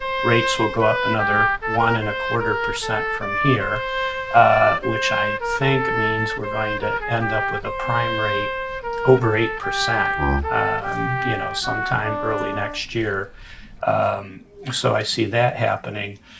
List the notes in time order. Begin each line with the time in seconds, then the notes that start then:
0.00 C5
0.80 B4
1.17 G4
1.61 A4
1.78 A#4
2.01 C5
2.39 A#4
2.81 A4
3.21 D5
3.59 C5
4.41 D5
4.82 C5
5.40 A#4
5.60 A4
6.42 C5
6.81 A#4
7.00 G#4
7.20 G4
7.63 C5
8.82 A#4
9.21 A4
9.62 G4
10.43 A4
10.82 G4
11.61 F#4
12.01 D4